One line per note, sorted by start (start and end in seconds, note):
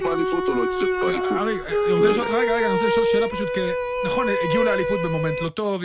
0.00 1.64 F#4
1.69 2.21 G#4
2.21 3.30 A#4
3.30 5.48 B4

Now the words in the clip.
באליפות או לא הצליחו באליפות. אריק, אני רוצה לשאול אותך, רגע, רגע, אני רוצה לשאול שאלה פשוט, כי, נכון, הגיעו לאליפות במומנט לא טוב,